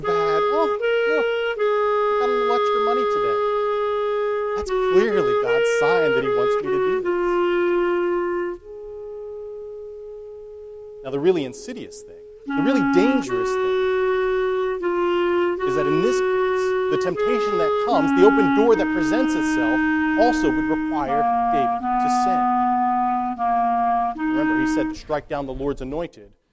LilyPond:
\new Staff \with { instrumentName = "clarinet" } { \time 4/4 \tempo 4 = 77 gis'4 ais'4 gis'2~ | gis'2 fis'8 gis'8 ais'4 | gis'8 fis'8 f'2 gis'4~ | gis'1 |
cis'4 fis'2 f'4 | fis'2 gis'4 cis'4 | dis'2. ais4 | b2 ais4 dis'4 | }